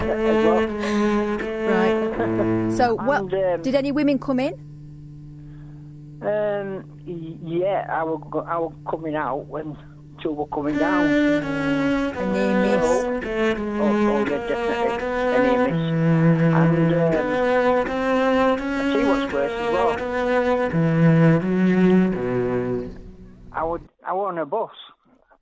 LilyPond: \new Staff \with { instrumentName = "cello" } { \time 4/4 \tempo 4 = 84 a4 gis4 a4 a,4 | d1~ | d1~ | d2. d'4 |
cis'4 b4. a8 gis4 | ais4 b4 e2 | b4 c'4 cis'4 ais4 | b4 e4 fis4 b,4 | }